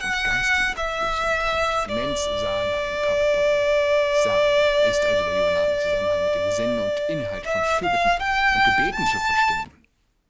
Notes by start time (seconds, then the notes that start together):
0.00 F#5
0.76 E5
1.88 D5
7.44 E5
7.82 F5
8.19 G5
8.92 A5